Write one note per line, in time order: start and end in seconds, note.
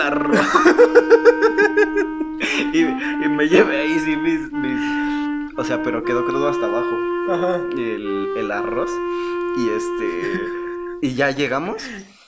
0.00 0.50 D4
0.50 2.49 D#4
2.49 2.74 D4
2.75 3.00 C4
3.00 3.47 D4
3.47 4.47 D#4
4.50 5.50 D4
5.52 6.01 D#4
6.01 8.01 F4
8.01 8.51 G4
8.53 11.03 F4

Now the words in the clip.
arroz. y, y me llevé ahí, sí, mis, mis- O sea, pero quedó crudo hasta abajo. Ajá. El, el arroz. Y este. Y ya llegamos.